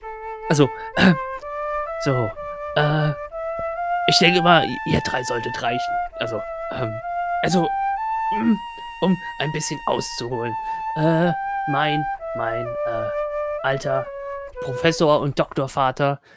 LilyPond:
\new Staff \with { instrumentName = "flute" } { \time 4/4 \tempo 4 = 128 a'2 c''4 d''4 | e''4 d''2 e''4 | f''4 g''4 a''2 | f''4 e''2 f''4 |
g''4 a''4 ais''2~ | ais''2 a''2 | g''2 e''4 d''4~ | d''4 e''8 d''8 cis''4 b'4 | }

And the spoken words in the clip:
Also, äh, so, äh, ich denke mal, ihr drei solltet reichen. Also, ähm, also, mm, um ein bisschen auszuholen. Äh, mein, mein, äh, alter Professor und Doktorvater